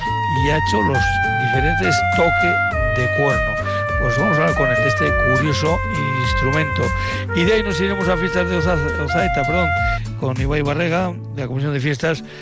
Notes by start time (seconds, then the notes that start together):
0.00 A#5
0.92 G5
1.83 F5
2.72 D#5
3.64 D5
4.55 D#5
4.98 D5
5.44 C5
7.29 A#4
9.07 F5